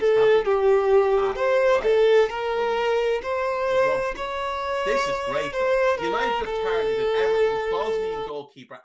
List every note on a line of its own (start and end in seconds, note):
0.00 0.45 A4
0.45 1.35 G4
1.35 1.81 C5
1.83 2.29 A4
2.29 3.21 A#4
3.22 4.15 C5
4.16 5.53 C#5
5.53 5.97 C5
5.97 6.43 A#4
6.45 8.30 A4